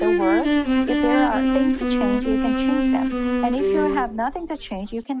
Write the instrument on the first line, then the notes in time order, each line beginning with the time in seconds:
viola
0.00 F4
0.21 E4
0.43 D4
0.64 C4
0.87 D4
1.31 C4
1.80 B3
2.22 C4
3.10 B3
3.59 G3